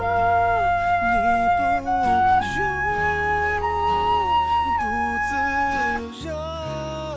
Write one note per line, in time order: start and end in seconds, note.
0.00 1.80 F5
1.84 2.39 F#5
2.39 3.59 G#5
3.60 4.78 A#5
4.78 5.98 G#5